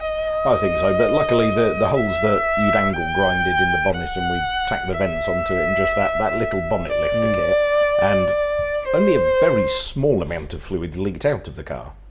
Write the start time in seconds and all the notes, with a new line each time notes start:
0.00 D#5
1.96 E5
2.93 G5
3.93 F#5
4.93 E5
6.89 D5
8.85 C5